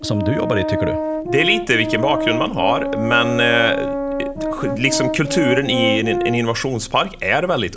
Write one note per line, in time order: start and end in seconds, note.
0.00 1.24 D#4
1.24 1.66 F4
1.69 2.49 D#4
2.49 4.35 C#4
4.35 4.56 D#4
4.56 4.77 C#4
4.78 5.20 D#4
5.22 5.63 C#4
5.63 6.01 C4
6.01 6.43 F4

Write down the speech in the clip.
som du jobbar i, tycker du? Det är lite vilken bakgrund man har, men eh, liksom kulturen i en innovationspark är väldigt